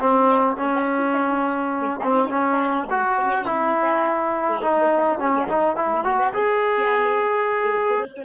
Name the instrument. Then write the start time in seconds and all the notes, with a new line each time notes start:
trombone
0.00 C4
0.56 C#4
2.03 C4
2.29 C#4
2.90 F#4
3.45 E4
4.61 D#4
5.19 C#4
5.48 D#4
5.76 E4
6.04 F#4
6.33 G#4